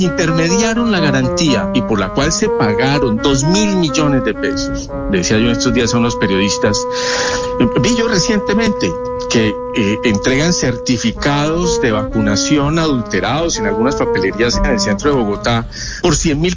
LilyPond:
\new Staff \with { instrumentName = "bassoon" } { \time 4/4 \tempo 4 = 124 cis'8 c'8 ais8 gis8 g8 f8 g4 | gis4 ais4 b8 cis'8 dis'4 | c'4 cis'4 cis4 cis'4 | b1~ |
b1~ | b2. gis4 | ais8 c'8 cis'4 gis2 | a4 ais8 gis8 g4 gis4 | }